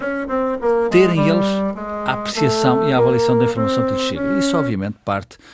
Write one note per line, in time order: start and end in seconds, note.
0.00 0.27 C#4
0.28 0.57 C4
0.61 0.90 A#3
0.90 1.15 G#3
1.15 1.74 G3
1.74 2.33 G#3
2.34 2.93 A3
2.95 3.54 A#3
3.55 4.14 C4
4.14 4.71 C#4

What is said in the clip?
terem eles a apreciação e a avaliação da informação que lhes chega. Isso, obviamente, parte